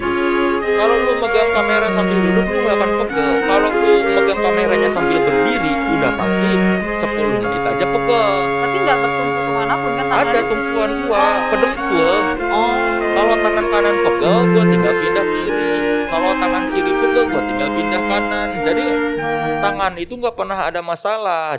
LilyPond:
<<
  \new Staff \with { instrumentName = "trumpet" } { \time 4/4 \tempo 4 = 97 cis''4 dis''4 f''4 dis''4~ | dis''4 fis''4 f''4 dis''4 | f''2 dis''2 | f''1~ |
f''4. fis''8 gis''4 fis''4 | f''4 dis''4 cis''4 c''4~ | c''4 gis''2 g''4 | f''2. g''4 | }
  \new Staff \with { instrumentName = "viola" } { \time 4/4 gis'2 cis''2 | c''4 ais'4 gis'8 ais'8 c''8 ais'8 | gis'4 cis''2 c''4 | cis''1~ |
cis''2 dis''4 cis''4 | c''2 ais'4 a'4~ | a'4 ais'4 c''4 g'4 | c''2 ais'2 | }
  \new Staff \with { instrumentName = "clarinet" } { \time 4/4 f'4 gis'4 ais'2 | gis'4 cis'8 dis'8 f'8 g'8 gis'8 fis'8 | f'8 dis'8 cis'4 ais'4 gis'4~ | gis'1~ |
gis'2. cis'8 dis'8 | f'1~ | f'2 dis'2~ | dis'2 d'4 ais4 | }
  \new Staff \with { instrumentName = "cello" } { \time 4/4 cis'4 c'4 ais8 gis8 fis4 | gis4 ais8 c'8 cis'4 gis4 | cis'8 c'8 ais8 gis8 fis4 gis4 | cis1~ |
cis4 cis'4 c'4 ais4 | a2 ais4 f4 | f'8 dis'8 d'4 c'4 ais4 | gis2 ais4 dis4 | }
>>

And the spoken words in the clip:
nih. Kalau lu megang kamera sambil duduk lu nggak akan pegel. Kalau lu megang kameranya sambil berdiri, udah pasti 10 menit aja pegel. Tapi nggak bertumpu ke mana pun kan Ada tangannya? tumpuan gua Oh, ke dengkul. Oh. Kalau tangan kanan pegel, gue tinggal pindah kiri. Kalau tangan kiri pegel, gue tinggal pindah kanan. Jadi tangan itu nggak pernah ada masalah.